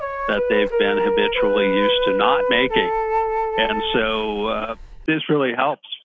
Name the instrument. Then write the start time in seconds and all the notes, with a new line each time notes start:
flute
0.00 C#5
0.35 B4
0.70 A#4
1.35 B4
2.69 A4